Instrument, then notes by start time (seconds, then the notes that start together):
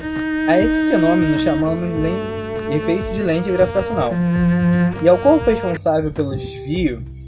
cello
0.00 D#4
1.64 A3
3.29 A#3
4.10 F3
4.92 A#3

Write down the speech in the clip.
A esse fenômeno chamamos efeito de lente gravitacional, e ao corpo responsável pelo desvio